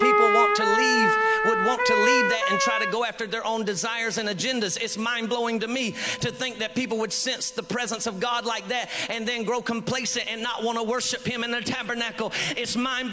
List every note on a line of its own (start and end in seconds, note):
0.00 0.58 G#4
0.58 1.77 A4
1.77 2.37 B4
2.40 2.95 C#5
2.95 13.04 B4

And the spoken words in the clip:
people want to leave, would want to leave that and try to go after their own desires and agendas. It's mind blowing to me to think that people would sense the presence of God like that and then grow complacent and not want to worship Him in the tabernacle. It's mind